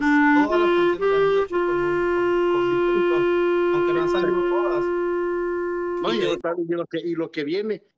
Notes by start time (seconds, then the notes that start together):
0.00 D4
0.48 F4
0.97 G4
1.50 F4